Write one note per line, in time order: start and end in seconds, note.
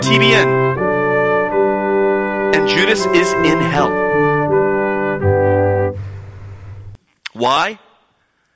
0.00 0.74 C3
0.00 0.76 E4
0.00 0.75 G4
0.00 0.76 C5
0.76 1.51 F#3
0.76 2.97 D4
0.76 1.50 A4
0.76 1.50 D5
1.50 2.99 G3
1.50 3.74 G4
1.50 2.98 B4
2.97 3.36 F#3
2.97 3.71 E4
2.97 3.73 C5
3.36 3.73 E3
3.72 4.11 F#3
3.72 5.19 D4
3.72 4.47 A4
3.72 4.49 D5
4.11 4.47 D3
4.47 5.21 G3
4.47 5.21 G4
4.47 5.20 B4
5.19 5.95 G2
5.19 5.93 B3
5.19 5.95 D4
5.19 5.94 G4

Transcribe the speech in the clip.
TBN. And Judas is in hell. Why?